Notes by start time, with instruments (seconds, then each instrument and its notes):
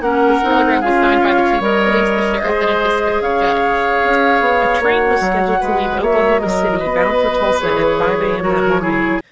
0.00 bassoon A#3, clarinet C#4, oboe A#4, flute F#5
0.42 bassoon C4, clarinet D#4
0.80 bassoon C#4, clarinet F4, oboe G#4, flute F5
1.21 oboe C#5
1.60 bassoon G3, clarinet A#4, flute D#5
2.42 bassoon G#3, clarinet G#4, oboe C5
3.20 bassoon C#3, oboe C#5, flute F5
4.03 bassoon C#4
4.40 bassoon B3
4.79 bassoon A#3, clarinet F#4, flute F#5
5.20 bassoon F#3
5.60 bassoon G#3, oboe B4
6.01 bassoon A#3, oboe C#5, flute E5
6.39 bassoon F#3, oboe A#4, flute D#5
6.79 bassoon B3, oboe B4
7.60 bassoon E3, clarinet G#4, flute C#5
8.39 bassoon F#3, clarinet F#4, oboe A#4
8.81 clarinet E4, oboe G#4